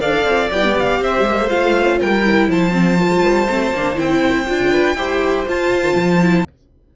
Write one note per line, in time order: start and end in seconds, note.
0.00 0.24 D4
0.00 0.50 A4
0.00 0.99 D5
0.00 0.50 F5
0.24 0.49 C4
0.50 1.00 B3
0.50 1.48 G4
0.50 0.75 G5
0.79 1.03 F5
0.99 1.24 C4
0.99 1.99 C5
0.99 1.49 E5
1.25 1.50 A#3
1.48 2.00 A3
1.48 2.22 F4
1.48 1.99 F5
1.99 2.47 G3
1.99 2.49 A#4
1.99 2.50 G5
2.23 2.71 E4
2.47 3.22 F3
2.47 4.71 C5
2.47 3.99 A5
2.71 2.96 C4
2.97 3.47 F4
3.23 3.48 G3
3.49 3.71 A3
3.49 3.74 C4
3.71 3.96 A#3
3.71 3.95 D4
3.95 4.48 C4
3.95 4.44 E4
3.95 5.47 G5
4.46 4.95 D4
4.46 4.96 F4
4.71 4.96 B4
4.95 5.44 E4
4.95 5.46 G4
4.95 6.45 C5
5.46 6.20 F4
5.46 5.94 F4
5.46 6.45 A5
5.94 6.44 F3
6.21 6.45 E4